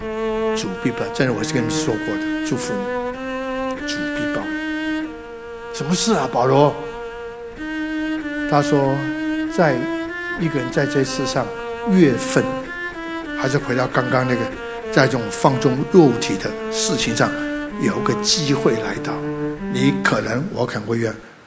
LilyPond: \new Staff \with { instrumentName = "cello" } { \time 4/4 \tempo 4 = 95 a4 ais4 dis4 dis'4 | b4 c'4 d'4 dis'4 | ais1 | dis'4 d'4 dis'4 e'4 |
f'8 e'8 d'8 c'8 ais4 c'4 | f'8 e'8 d'8 cis'8 d'8 c'8 ais8 a8 | ais8 a8 ais4 a4 d'4 | gis4 a4 d4 g4 | }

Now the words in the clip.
主必报，真的我是跟你说过的，祝福你，主必报应。什么事啊，保罗？他说，在一个人在这世上月份，还是回到刚刚那个，在这种放纵肉体的事情上，有个机会来到，你可能我可能会怨。